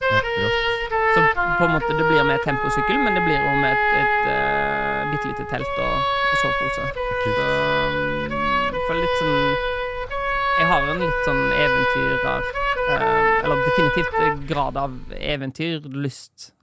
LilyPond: \new Staff \with { instrumentName = "oboe" } { \time 4/4 \tempo 4 = 134 c''8 ais'4. a'4 f'4 | ais'4. gis'2~ gis'8~ | gis'1~ | gis'8 cis''2. b'8~ |
b'2~ b'8 cis''4 b'8~ | b'2~ b'8 cis''4.~ | cis''8 b'2.~ b'8 | cis''8 b'8 a'4 b'4. a'8 | }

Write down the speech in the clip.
Ja, Rått. Så på en måte det blir med temposykkel, men det blir jo med et, et uh, bitte lite telt og, og sovepose. Kult. Så um, for litt sånn Jeg har en litt sånn eventyrer uh, Eller definitivt grad av eventyrlyst.